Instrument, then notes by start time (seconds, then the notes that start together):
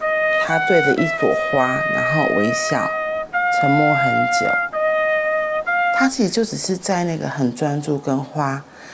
trumpet
0.00 D#5
0.48 F#5
0.97 E5
1.18 D#5
3.33 F5
4.72 D#5
5.65 F5